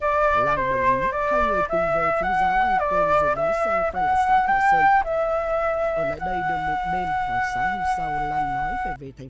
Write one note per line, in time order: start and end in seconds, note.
0.00 0.56 D5
0.56 1.12 C5
1.12 1.68 D5
1.68 2.23 E5
2.23 2.79 F#5
2.79 3.35 D5
3.35 3.91 E5
3.93 4.47 F#5
4.47 5.03 G5
5.04 6.16 E5
6.18 8.96 F#5